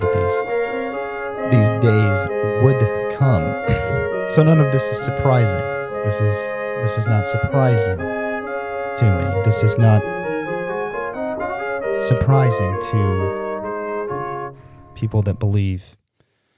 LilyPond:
<<
  \new Staff \with { instrumentName = "trumpet" } { \time 4/4 \tempo 4 = 132 f''2. dis''4 | f''4 dis''2 f''4~ | f''4 dis''2 f''4~ | f''4 dis''2~ dis''8 f''8~ |
f''8 fis''4 gis''4 f''4.~ | f''4. gis''2~ gis''8~ | gis''8 fis''8 f''4 dis''4 f''8 dis''8 | cis''2 c''4 cis''4 | }
  \new Staff \with { instrumentName = "horn" } { \time 4/4 c''4 cis''2 dis''4 | cis''4 c''2 cis''4~ | cis''2 c''4 cis''4~ | cis''4 c''2~ c''8 cis''8~ |
cis''4. dis''4 cis''4.~ | cis''2. c''4 | cis''8 dis''4 cis''4. c''4 | ais'2 gis'2 | }
  \new Staff \with { instrumentName = "trombone" } { \time 4/4 f'4 ais'4 gis'2~ | gis'1 | ais'2 gis'2~ | gis'1~ |
gis'8 ais'4 gis'2~ gis'8~ | gis'8 ais'4 gis'4 ais'8 gis'8 fis'8 | f'8 dis'8 f'16 fis'16 gis'8 ais'4 f'4~ | f'4 dis'2 f'4 | }
  \new Staff \with { instrumentName = "tuba" } { \time 4/4 a4 ais8 c'8 cis'4 c'4 | cis'4 gis2 cis'8 c'8 | ais8 gis8 fis4 gis4 cis4~ | cis4 gis2~ gis8 cis'8~ |
cis'8 c'8 ais8 c'4 cis'4. | c'8 ais8 gis8 fis8 f8 dis8 f8 gis8 | ais8 c'8 cis'4 g4 a4 | ais8 gis8 g4 gis4 cis4 | }
>>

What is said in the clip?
that these these days would come. so none of this is surprising. This is this is not surprising to me. This is not surprising to people that believe